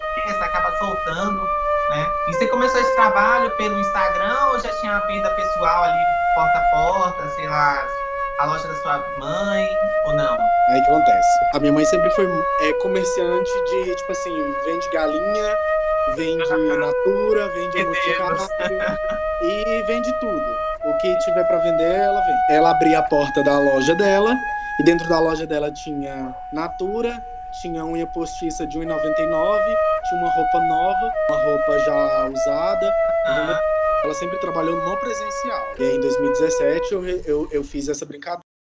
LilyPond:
\new Staff \with { instrumentName = "flute" } { \time 4/4 \tempo 4 = 52 dis''4 d''4 c''4 d''4 | dis''4 f''4 cis''2 | dis''4 f''4 dis''8 cis''8 b'4 | cis''4 dis''4 b'4 cis''4 |
dis''2 e''4 fis''4 | gis''2 fis''2~ | fis''4 dis''4 fis''4 dis''4 | e''4 dis''8 cis''4. b'4 | }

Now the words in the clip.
a peça, acaba soltando, né? E você começou esse trabalho pelo Instagram ou já tinha a venda pessoal ali, porta a porta, sei lá, a loja da sua mãe, ou não? Aí que acontece? A minha mãe sempre foi é, comerciante de, tipo assim, vende galinha, vende natura, vende Meu almoticário e vende tudo. O que tiver para vender, ela vende. Ela abria a porta da loja dela e dentro da loja dela tinha natura, tinha unha postiça de R$ 1,99, tinha uma roupa nova, uma roupa já usada, Ah, Ela sempre trabalhou no presencial. E aí, em 2017, eu, eu, eu fiz essa brincadeira.